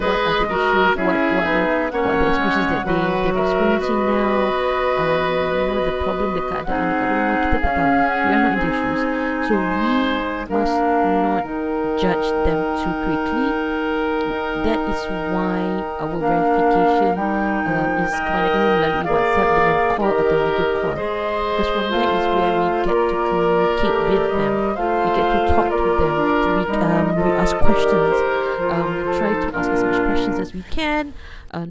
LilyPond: <<
  \new Staff \with { instrumentName = "flute" } { \time 4/4 \tempo 4 = 63 dis''4 e''4 fis''4. e''8 | dis''2. fis''4 | f''8 fis''8 gis''2 f''4 | g''1~ |
g''4 f''4 g''2 | f''4 dis''2 f''4 | d''4. dis''8 f''4 d''4 | dis''4 d''8 c''4. ais'4 | }
  \new Staff \with { instrumentName = "oboe" } { \time 4/4 b'8 ais'8 gis'4 cis''4 b'8 ais'8 | b'2. gis'4~ | gis'2 c''4 ais'4~ | ais'1~ |
ais'2. dis''4 | d''4 ais'4 c''2 | ais'2 c''4 ais'4~ | ais'8 a'8 ais'4. a'8 f'4 | }
  \new Staff \with { instrumentName = "clarinet" } { \time 4/4 gis'8 fis'8 e'8 dis'8 cis'4 fis'4~ | fis'2. dis'4 | cis'4 dis'2 d'4 | dis'1~ |
dis'4 d'4 dis'4 ais'4 | gis'4 g'4 gis'4 f'4~ | f'4 g'4 f'2 | dis'8 f'8 g'4 f'8. dis'16 d'4 | }
  \new Staff \with { instrumentName = "bassoon" } { \time 4/4 gis4 cis'8 b8 ais8 gis8 fis4 | b2. c'4 | cis'4 c'4 gis4 ais4 | dis2. dis'4~ |
dis'4 ais4 g8 f8 dis4 | ais4 dis4 gis4 a4 | ais4 a8 g8 a4 ais8 d'8 | g8 f8 dis4 f4 ais,4 | }
>>